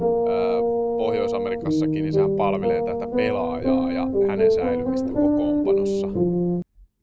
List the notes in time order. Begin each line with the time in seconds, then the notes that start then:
0.00 A#3
1.62 D#3
2.12 G3
2.62 A#3
3.12 B3
3.64 C4
4.13 G3
4.37 A3
4.61 B3
4.85 C4
5.15 D4
5.64 G3
6.15 F3